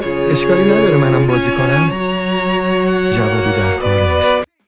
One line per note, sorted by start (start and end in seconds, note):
0.00 1.29 C#3
0.00 1.92 F4
0.00 1.28 G#4
0.00 1.26 C#5
1.28 1.91 C#4
1.28 3.79 C#5
1.28 1.90 G#5
1.90 3.17 F#3
1.90 4.44 F#4
1.90 2.85 A#5
2.86 3.80 F#5
3.18 3.80 A#3
3.79 4.43 B3
3.79 4.42 B4
3.79 4.44 D5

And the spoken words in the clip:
اشکالی نداره منم بازی کنم؟ جوابی در کار نیست.